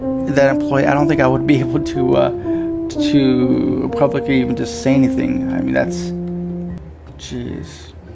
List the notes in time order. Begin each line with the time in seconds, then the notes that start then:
0.00 C4
0.47 D4
0.97 E4
1.94 F4
2.43 E4
2.94 D4
3.40 C4
3.89 A#3
4.86 C4
5.82 F3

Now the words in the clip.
that employee, I don't think I would be able to uh, to publicly even just say anything. I mean, that's jeez.